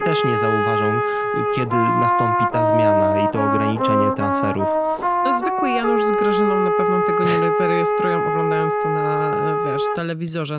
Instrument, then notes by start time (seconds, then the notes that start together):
trombone
0.00 G#4
1.70 F4
2.52 D#4
3.33 C#4
3.78 C4
4.17 C#4
4.57 D#4
5.01 F4
5.41 F#4
5.83 G#4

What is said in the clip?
też nie zauważą, kiedy nastąpi ta zmiana i to ograniczenie transferów. No zwykły Janusz z Grażyną na pewno tego nie zarejestrują, oglądając to na, wiesz, telewizorze